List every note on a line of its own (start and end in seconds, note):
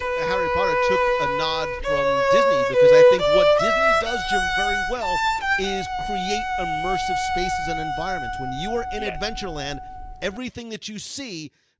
0.00 1.80 B4
1.83 2.73 C#5
2.73 3.18 B4
3.19 3.58 D5
3.58 4.03 E5
4.05 4.95 F#5
5.00 5.41 A5
5.41 5.63 G5
5.63 10.37 F#5